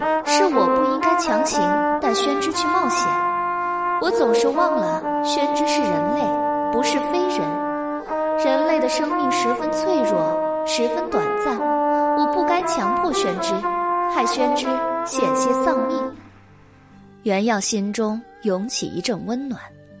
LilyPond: \new Staff \with { instrumentName = "trombone" } { \time 4/4 \tempo 4 = 119 dis'8 d'8 c'4 f'8 dis'8 d'4 | g'4 f'2. | ais4 dis'4 d'2~ | d'1 |
dis'2 f'4 dis'4~ | dis'2 gis'4 d'4~ | d'4 e'8 f'8 g'8 e'8 f'4~ | f'8 d'8 e'4 c'2 | }